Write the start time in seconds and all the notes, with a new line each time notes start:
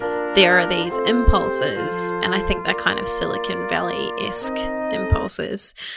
0.00 A#3 D4 F4 A#4
0.85 A3 C4 C5
1.33 G4
1.74 F3 F4 A4
2.64 A#3 A#4 D5
4.40 C4 D#4 D#5
4.88 A4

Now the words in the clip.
there are these impulses, and I think they're kind of Silicon Valley esque impulses